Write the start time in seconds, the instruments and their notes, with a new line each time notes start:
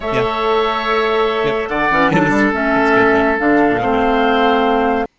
0.00 bassoon A3, clarinet A4, oboe C#5, flute E5
1.68 bassoon D3, oboe D5, flute F#5
1.91 bassoon E3, clarinet C#4
2.10 bassoon F#3, clarinet D4, oboe A4, flute A5
2.30 bassoon G3
2.52 bassoon A3, clarinet C#4, flute E5
3.38 bassoon D3, clarinet D4, flute F5
3.80 bassoon A3, clarinet C4, oboe C5